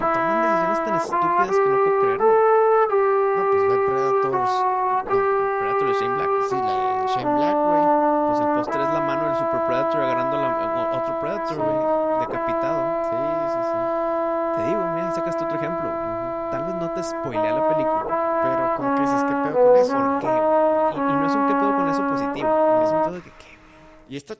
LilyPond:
\new Staff \with { instrumentName = "trombone" } { \time 4/4 \tempo 4 = 83 e'4. f'8 g'4 a'4 | g'2 fis'4 g'4~ | g'4 fis'4 d'2 | e'1 |
dis'4 e'2.~ | e'1 | dis'4 e'4 cis'4 b8 cis'8 | dis'4 cis'2 dis'4 | }